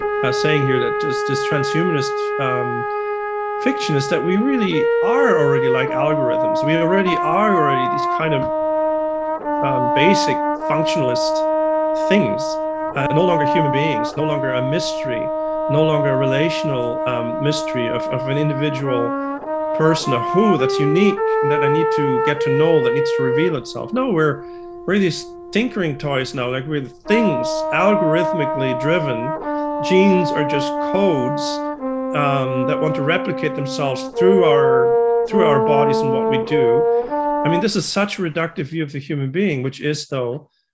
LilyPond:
\new Staff \with { instrumentName = "trombone" } { \time 4/4 \tempo 4 = 51 gis'1 | ais'4 dis'4 f'4 dis'4 | d'4 dis'2 d'4 | dis'1 |
cis'8 dis'8 f'8 g'8 a'4 ais'4 | f'2. dis'4~ | dis'4 d'2 c'4~ | c'4 ais4 a4 ais8 d'8 | }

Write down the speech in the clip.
uh, saying here that just this transhumanist um, fiction is that we really are already like algorithms we already are already these kind of um, basic functionalist things uh, no longer human beings no longer a mystery no longer a relational um, mystery of, of an individual person, or who that's unique and that I need to get to know that needs to reveal itself. No, we're we're these tinkering toys now, like we're things algorithmically driven. Genes are just codes um, that want to replicate themselves through our through our bodies and what we do. I mean, this is such a reductive view of the human being, which is though,